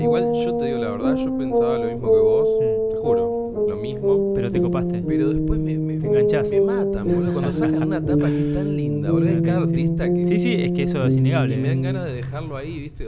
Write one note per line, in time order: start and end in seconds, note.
0.00 1.00 A#3
1.02 1.50 C4
1.50 2.00 A#3
2.03 3.03 A3
3.03 3.53 A#3
3.54 4.01 G#3
4.01 4.51 G3
4.52 5.02 F3
5.02 6.02 D#3
6.04 6.51 G#3
6.51 7.01 G3
7.05 7.52 F3
7.52 8.02 D#3
8.05 9.05 D3
9.05 10.01 E3
10.01 11.01 F3
11.02 12.02 C3